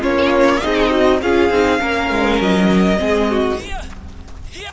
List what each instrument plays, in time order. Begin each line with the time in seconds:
0.00 cello A#3, viola C#4, violin F4 C#5
0.60 cello C4, violin D#4 D#5, viola G#4
0.90 viola F#4
1.21 cello C#4, viola F4, violin G#4 F5
1.50 cello C4, viola D#4
1.79 cello A#3, viola C#4, violin A#4
2.10 cello G#3
2.40 cello F#3, violin D#5
2.97 cello G#3, viola C4, violin G#4
3.30 violin F#4